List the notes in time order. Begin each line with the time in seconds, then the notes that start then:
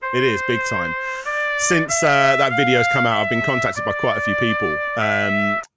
0.01 C5
1.24 D5
1.88 E5
2.50 F5
3.11 E5
3.75 D5
5.00 E5